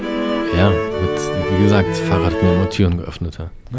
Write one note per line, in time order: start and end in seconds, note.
0.00 0.46 G#3
0.00 0.45 B3
0.00 0.91 E4
0.00 0.48 D5
0.45 1.36 A3
0.45 0.93 A3
0.45 0.90 C#5
0.90 1.83 D3
0.90 1.37 F#4
0.90 1.81 D5
1.39 1.84 F#4
1.39 2.08 A4
1.83 2.29 E3
1.83 2.75 E4
1.83 2.29 B4
2.08 2.31 G#4
2.29 2.76 A3
2.29 2.78 A4
2.29 2.75 C#5